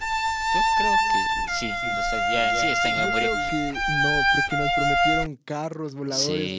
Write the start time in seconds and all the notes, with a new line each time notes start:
0.00 A5
1.47 F5
3.74 G5
4.49 F5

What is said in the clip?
Yo creo que sí, los taxis ya en sí están Yo creo que no, porque nos prometieron carros voladores Sí.